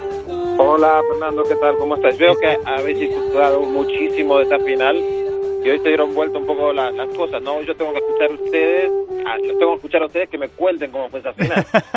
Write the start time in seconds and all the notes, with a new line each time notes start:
0.00 G4
0.27 F4
0.74 A#4
1.24 A4
1.93 G4
2.20 A4
2.65 G4
7.87 A4
8.36 G4
9.07 F#4
9.33 G4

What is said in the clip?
Hola Fernando, ¿qué tal? ¿Cómo estás? Veo que habéis disfrutado muchísimo de esta final y hoy se dieron vuelta un poco las cosas, ¿no? Yo tengo que escuchar a ustedes, los tengo que escuchar a ustedes que me cuenten cómo fue esa final.